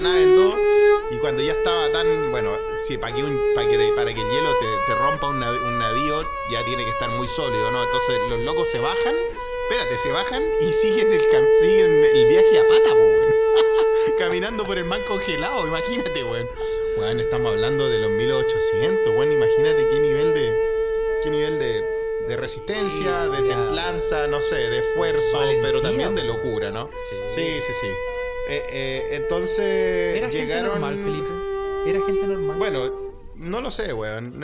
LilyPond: \new Staff \with { instrumentName = "viola" } { \time 4/4 \tempo 4 = 58 fis'8 gis'8 a'2 gis'4 | b'8 cis''8 d''4 cis''4 b'4 | ais'4 b'4 a'2~ | a'2 b'2 |
a'1~ | a'2 g'4 a'4~ | a'2 b'2 | a'2 g'2 | }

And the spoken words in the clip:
nave en dos. Y cuando ya estaba tan. Bueno, si para que, un, para que, para que el hielo te, te rompa un, un navío, ya tiene que estar muy sólido, ¿no? Entonces los locos se bajan. Espérate, se bajan y siguen el, siguen el viaje a pata, po, weón. Caminando por el mar congelado, imagínate, weón. Weón, estamos hablando de los 1800, weón. Imagínate qué nivel de. Qué nivel de, de resistencia, de templanza, no sé, de esfuerzo, Valentía, pero también de locura, ¿no? Sí. Sí, sí, sí. Eh, eh, entonces ¿Era llegaron. gente normal, Felipe? ¿Era gente normal? Bueno, no lo sé, weón.